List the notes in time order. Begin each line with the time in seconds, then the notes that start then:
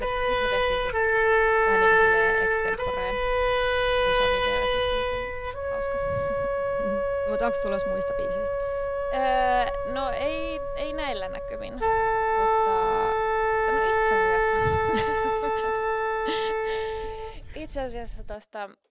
0.00 B4
0.92 A4
2.78 B4
5.53 C#5
11.80 A4